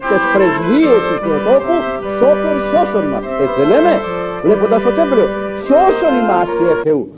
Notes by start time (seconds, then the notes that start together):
0.00 C4 E4 G4 C5
0.21 B3
0.39 A3 A4
0.61 B4
0.79 F3 A4 C5 D5
1.20 G3 G4 B4
1.58 C3 C5 E5
2.01 G3 B4 D5
3.21 C4 C5 E5
3.44 B3
3.62 A3 A4
3.81 G3
4.01 F3 D5
4.43 G3 G4 B4
5.64 C4 C5 D#5
5.86 A#3
6.05 A3 F4 F5
6.45 A#3 A#4 C#5